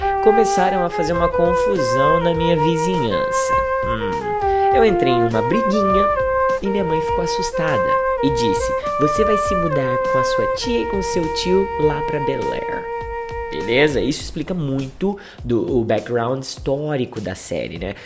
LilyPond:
\new Staff \with { instrumentName = "flute" } { \time 4/4 \tempo 4 = 136 g'2 gis'8 c''8 b'4 | c''4 ais'2 c''4~ | c''4 ais'8 gis'8 g'4 f'4 | ais'8 c''8 d''4 c''4 ais'4~ |
ais'4 c''4. ais'4 c''8 | d''2 c''2 | ais'1~ | ais'1 | }